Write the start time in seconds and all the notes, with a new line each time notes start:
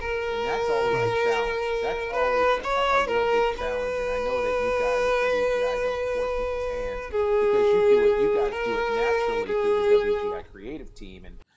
0.00 A#4
2.12 B4
2.63 C#5
3.07 A#4
3.57 B4
7.10 G#4
8.51 A#4
9.46 G#4